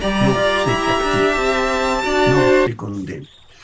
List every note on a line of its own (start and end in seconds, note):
0.00 0.34 G3
0.00 2.03 G4
0.00 0.66 D5
0.00 1.31 A#5
0.34 0.66 F4
0.66 1.00 E4
0.66 2.01 E5
1.02 1.36 D4
1.31 2.04 C4
1.31 2.66 A5
2.03 2.67 D4
2.03 2.67 F#4
2.03 2.35 D5
2.35 2.67 C5